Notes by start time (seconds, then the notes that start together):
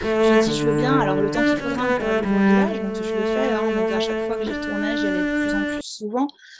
0.02 A3
0.46 D3
1.34 D4
1.59 C#4
1.78 B3
2.00 A3
2.24 G3
2.67 A3
4.49 D4